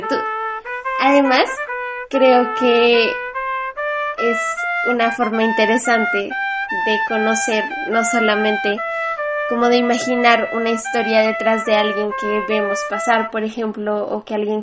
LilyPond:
\new Staff \with { instrumentName = "trumpet" } { \time 4/4 \tempo 4 = 144 a'4. b'8 c''4 b'8 c''16 d''16 | b'4 a'2 b'4 | c''4 d''4 e''4 f''4 | g''8 c'''16 g''16 a''4 f''4 g''4 |
a''4 g''4 a''8 g''8 f''4 | g''4 e''4 d''4 e''4~ | e''2 g''4 e''4 | d''4 c''4 d''4 e''4 | }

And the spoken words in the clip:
tú. Además, creo que es una forma interesante de conocer no solamente como de imaginar una historia detrás de alguien que vemos pasar, por ejemplo, o que alguien